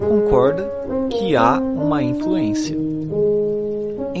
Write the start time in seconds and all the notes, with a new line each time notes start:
0.00 G#3
0.43 C#4
0.89 C4
1.10 A#3
1.35 C4
1.77 D4
2.21 D#4
2.64 D#3
3.10 G#3
3.97 C#4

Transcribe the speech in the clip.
concorda que há uma influência. Em